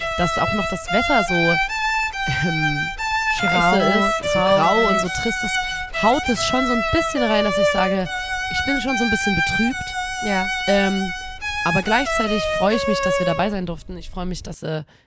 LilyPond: \new Staff \with { instrumentName = "violin" } { \time 4/4 \tempo 4 = 142 e''2 f''4 g''4 | a''4 g''2 a''4 | f''4 e''4 d''4 e''4 | fis''2 e''8 fis''16 g''16 e''4~ |
e''4 d''2 fis''4~ | fis''4 g''2 fis''4~ | fis''2. gis''4 | fis''8 e''8 dis''4 cis''2 | }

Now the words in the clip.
dass auch noch das Wetter so ähm, scheiße Grau, ist, so grau traurig. und so trist, das haut es schon so ein bisschen rein, dass ich sage, ich bin schon so ein bisschen betrübt. Ja. Ähm, aber gleichzeitig freue ich mich, dass wir dabei sein durften. Ich freue mich, dass, äh,